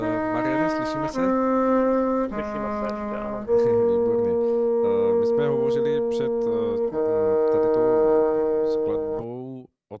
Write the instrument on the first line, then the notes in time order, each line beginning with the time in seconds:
bassoon
0.00 D#4
1.13 C4
2.30 G#3
3.45 A#3
6.91 D#3